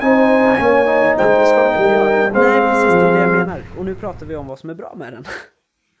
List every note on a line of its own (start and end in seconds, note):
0.00 0.58 C4
0.00 0.58 D#4
0.00 0.61 C5
0.00 1.15 G#5
0.58 1.17 A#3
0.58 0.85 C#4
0.58 1.16 C#5
0.85 2.30 D#4
1.16 1.76 G#3
1.16 1.74 C5
1.16 2.33 G5
1.74 2.32 G3
1.74 2.32 A#4
2.32 2.89 G#3
2.32 3.48 C4
2.32 2.61 C5
2.32 3.49 F5
2.61 3.48 G#4
2.89 3.46 F3